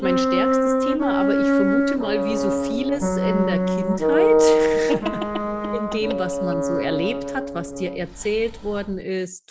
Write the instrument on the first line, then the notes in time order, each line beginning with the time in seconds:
bassoon
0.00 C4
0.97 C#4
1.99 C#3
3.00 F#3
3.99 D#3
5.00 G#3
6.00 C#3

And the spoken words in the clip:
mein stärkstes Thema, aber ich vermute mal, wie so vieles in der Kindheit, in dem, was man so erlebt hat, was dir erzählt worden ist,